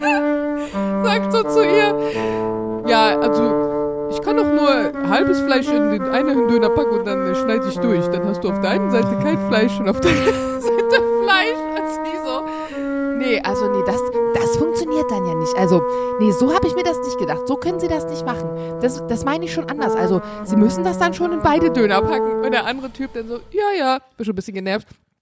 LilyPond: \new Staff \with { instrumentName = "bassoon" } { \time 4/4 \tempo 4 = 85 d'4 g4 d4 a,4 | d2 d'4 cis'4 | d'8 c'8 ais4 c'4 f4 | g2 c'4 ais4 |
dis'2 cis'4 b4 | ais4 b2.~ | b4 e2. | a8 gis8 fis4 gis8 e8 a4 | }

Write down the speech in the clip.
sagt so zu ihr, ja, also ich kann doch nur halbes Fleisch in den einen Döner packen und dann äh, schneide ich durch. Dann hast du auf der einen Seite kein Fleisch und auf der anderen Seite Fleisch. Und sie so, nee, also nee, das, das funktioniert dann ja nicht. Also, nee, so habe ich mir das nicht gedacht. So können sie das nicht machen. Das, das meine ich schon anders. Also, sie müssen das dann schon in beide Döner packen. Und der andere Typ dann so, ja, ja, bin schon ein bisschen genervt.